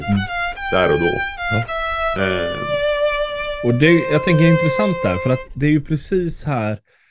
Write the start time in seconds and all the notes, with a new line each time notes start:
0.00 F5
0.16 F#5
0.27 F5
0.56 G5
1.37 F5
1.67 E5
2.18 D5
3.83 C5